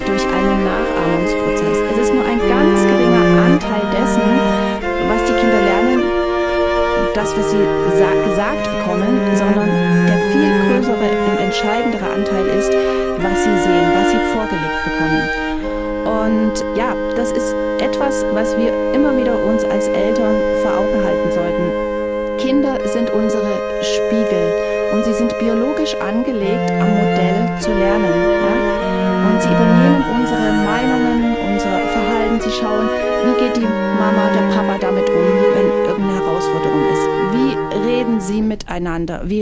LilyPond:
<<
  \new Staff \with { instrumentName = "violin" } { \time 4/4 \tempo 4 = 50 c''2 d''4 dis''4 | f''4 d''4 dis''2 | gis''4 f''4 dis''4 f''4 | g''4 gis''2.~ |
gis''2. dis''4~ | dis''2 f''4 d''4 | dis''4 fis''4 f''4 dis''4 | cis''4 b'4 ais'2 | }
  \new Staff \with { instrumentName = "violin" } { \time 4/4 g'4 gis'2 ais'4 | c''4 ais'2 c''4~ | c''2. ais'4~ | ais'4 c''2.~ |
c''1~ | c''2. ais'4~ | ais'2~ ais'8 gis'8 fis'8 gis'8 | ais'4 gis'4 g'2 | }
  \new Staff \with { instrumentName = "viola" } { \time 4/4 dis'2 f'4 ais4 | f'2 g'4 gis'4~ | gis'2 g'4 f'4 | dis'1~ |
dis'2. gis'4~ | gis'2 a'4 f'4 | ais4 dis'4 d'4 dis'4~ | dis'1 | }
  \new Staff \with { instrumentName = "cello" } { \time 4/4 c'8 ais8 gis4 g8 f8 g4 | a4 ais4 dis4 gis8 g8 | f8 g8 gis8 ais8 c'4 d'4 | dis'4 gis2.~ |
gis1~ | gis2 f4 ais8 gis8 | fis8 f8 dis4 ais4 b4 | g4 gis4 dis2 | }
>>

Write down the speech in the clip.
durch einen Nachahmungsprozess. Es ist nur ein ganz geringer Anteil dessen, was die Kinder lernen, das, was sie gesagt bekommen, sondern der viel größere und entscheidendere Anteil ist, was sie sehen, was sie vorgelegt bekommen. Und ja, das ist etwas, was wir immer wieder uns als Eltern vor Augen halten sollten. Kinder sind unsere Spiegel und sie sind biologisch angelegt, am Modell zu lernen, ja. Und sie übernehmen unsere Meinungen, unser Verhalten. Sie schauen, wie geht die Mama, der Papa damit um, wenn irgendeine Herausforderung ist? Wie reden sie miteinander? Wie